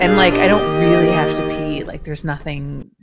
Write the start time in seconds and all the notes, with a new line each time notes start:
0.00 A#2 D4 G#4 F5
0.29 G4 D#5
0.60 D#3 A#3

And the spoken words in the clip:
And like, I don't really have to pee. Like, there's nothing.